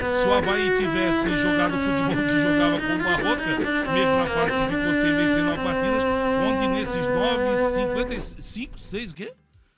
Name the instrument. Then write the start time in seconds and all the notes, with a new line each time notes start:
cello
0.00 B3
0.44 F#4
0.83 E4
1.28 D4
1.69 C#4
2.13 D4
2.79 D#4
2.99 F4
3.21 D4
3.38 D#4
3.64 D4
3.85 C4
4.26 A#3
4.49 C4
4.69 D4
5.55 C4
6.85 B3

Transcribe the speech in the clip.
Se o Havaí tivesse jogado o futebol que jogava com o Barroca, mesmo na fase que ficou sem vencer nove partidas, onde nesses nove, 55, 6 o quê?